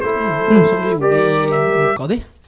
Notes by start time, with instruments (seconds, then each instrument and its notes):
0.00 tuba A3, trombone E4, horn A4, trumpet C5
0.99 tuba G3, trombone G4, horn A#4, trumpet D5
1.50 trumpet E5